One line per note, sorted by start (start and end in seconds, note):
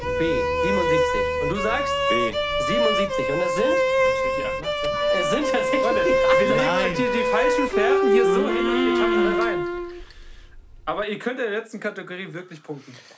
0.00 1.54 B4
1.54 2.31 C#5
2.32 3.08 D5
3.08 4.62 C5
4.63 5.40 D5
5.40 6.93 C5
6.93 7.70 B4
7.71 8.46 G4
8.46 10.00 F4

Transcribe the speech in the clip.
B, 77. Und du sagst B. 77. Und es sind? Das ist natürlich die 88. Es sind tatsächlich. Freunde, wir legen euch die, die falschen Fährten hier so hin und ihr tappt alle rein. Aber ihr könnt in der letzten Kategorie wirklich punkten.